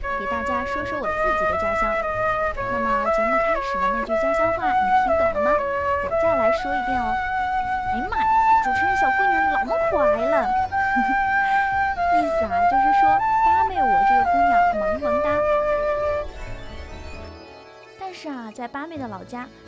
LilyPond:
\new Staff \with { instrumentName = "flute" } { \time 4/4 \tempo 4 = 118 cis''2 dis''4 e''4 | dis''4 cis''4 e''4 cis''4 | e''4 fis''4 e''8 d''8 cis''4 | e''4 fis''2. |
a''4 g''2 e''8 d''8 | e''8 fis''8 g''2~ g''8 f''8 | e''8 f''8 g''4 a''4 g''4 | f''4 dis''8 d''2~ d''8 | }